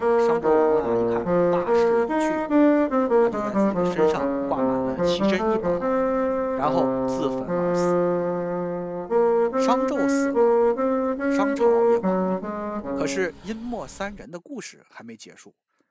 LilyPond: \new Staff \with { instrumentName = "bassoon" } { \time 4/4 \tempo 4 = 145 ais4 dis4 ais,4 f4 | ais4 dis'4 d'4 c'8 ais8 | gis8 g8 f8 dis8 cis4 c4 | f8 g8 a8 f8 c'2 |
c2 f2~ | f2 ais4 c'4 | cis'4 ais4 c'4 cis'4 | ais4 fis4 gis4 cis4 | }